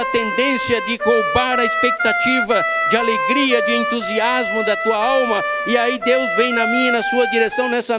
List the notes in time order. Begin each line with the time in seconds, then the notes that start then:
0.00 C5
0.99 D5
1.50 E5
1.98 F5
2.49 E5
2.98 C5
3.49 D5
4.00 E5
4.99 D5
6.00 E5
6.49 F5
7.00 G5
7.50 G#5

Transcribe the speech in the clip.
a tendência de roubar a expectativa de alegria, de entusiasmo da tua alma. E aí Deus vem na minha e na sua direção nessa